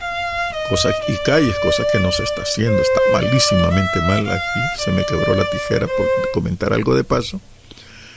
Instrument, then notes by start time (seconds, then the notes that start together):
violin
0.00 F5
0.52 D#5
1.01 D5
2.65 C5
3.19 D5
3.70 E5
4.24 F5
4.78 D5
5.86 C5